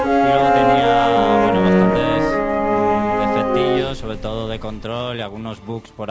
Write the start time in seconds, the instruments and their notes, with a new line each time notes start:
0.00 cello C#4, horn C#4, flute G#4 F5
0.42 cello C4
0.78 cello A#3, flute A#4
1.15 cello G#3
1.52 cello F#3, flute D#5
1.95 cello D#3
2.31 cello G#3, flute G#4
3.08 horn C4
3.46 flute F#4